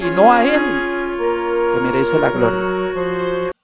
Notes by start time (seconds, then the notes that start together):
0.00 C#4 F4 G#4 C#5
1.18 A#3 A#4
2.32 F#3 F#4
2.94 F3 C5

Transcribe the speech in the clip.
y no a Él, que merece la gloria.